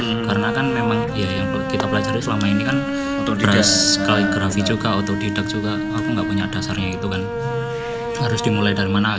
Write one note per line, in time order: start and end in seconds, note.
0.00 1.08 A#3
1.08 2.21 C4
2.22 3.35 C#4
3.35 4.48 D4
4.51 6.77 D#4
6.77 9.04 A#3